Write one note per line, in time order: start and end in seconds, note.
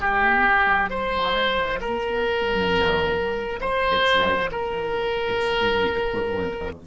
0.00 0.89 G4
0.89 1.79 C5
1.80 3.59 A#4
3.60 4.50 C5
4.51 6.72 A#4